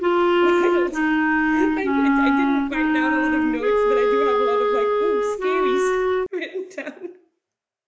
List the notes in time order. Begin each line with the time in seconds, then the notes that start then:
0.00 F4
0.91 D#4
1.82 C#4
2.70 D#4
3.59 G#4
5.38 F#4